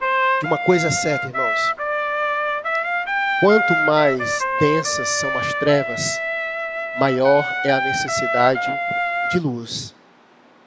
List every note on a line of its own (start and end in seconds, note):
0.00 0.43 C5
0.43 1.30 F5
1.33 1.77 E5
1.78 2.64 D5
2.64 2.84 E5
2.84 3.06 F5
3.06 3.48 G5
3.48 3.92 F5
3.96 4.17 E5
4.18 4.40 D5
4.40 4.83 C5
4.84 5.68 D5
5.68 7.21 E5
7.24 7.67 F#5
7.67 8.07 G5
8.07 8.51 E5
8.54 9.41 F5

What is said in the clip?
de uma coisa certa, irmãos. Quanto mais densas são as trevas, maior é a necessidade de luz.